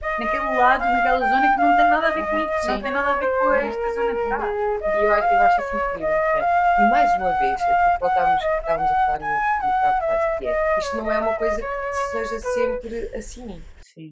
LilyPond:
\new Staff \with { instrumentName = "flute" } { \time 4/4 \tempo 4 = 150 dis''2 f''4 g''4 | f''4 dis''2 cis''4 | c''4 ais'2 gis'4 | dis''4 f''4 cis''4 dis''4 |
f''2 fis''4 f''4 | fis''4 dis''8 e''8 fis''4 gis''4 | fis''4 e''4 dis''4 cis''8 dis''8 | e''8 dis''8 cis''2 b'4 | }